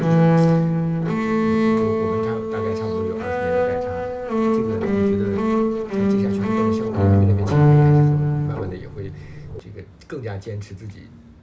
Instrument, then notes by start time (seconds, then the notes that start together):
double bass
0.00 E3
1.08 A3
3.22 B3
4.29 A3
4.84 G3
5.37 A3
5.89 G3
6.43 A3
6.94 G2
7.50 D3